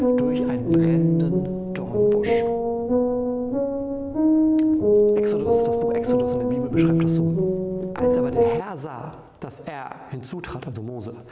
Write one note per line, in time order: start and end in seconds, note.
0.00 0.64 B3
0.66 1.30 E3
1.30 1.92 F#3
1.92 2.24 G#3
2.25 2.88 A#3
2.88 3.51 B3
3.51 4.14 C#4
4.14 4.78 D#4
4.80 5.44 G#3
5.45 6.06 A#3
6.06 6.69 B3
6.73 7.34 E3
7.34 7.98 F#3
7.99 8.31 B3
8.35 8.60 A#3